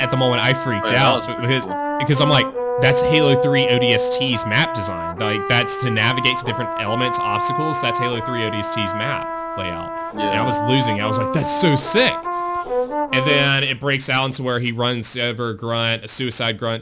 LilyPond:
\new Staff \with { instrumentName = "trombone" } { \time 4/4 \tempo 4 = 142 e'1 | d'4 c'4 b2~ | b2~ b16 e'4.~ e'16~ | e'16 g'2 f'4 e'8.~ |
e'16 f'2. e'8.~ | e'1 | d'2 c'4 d'4 | e'4 f'4 b8 d'8 c'4 | }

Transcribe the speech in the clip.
At the moment, I freaked Oh, yeah, out because cool. because I'm like, that's Halo 3 ODST's map design. Like that's to navigate to different elements, obstacles. That's Halo 3 ODST's map layout. And Yeah. I was losing. I was like, that's so sick. And then it breaks out into where he runs over a grunt, a suicide grunt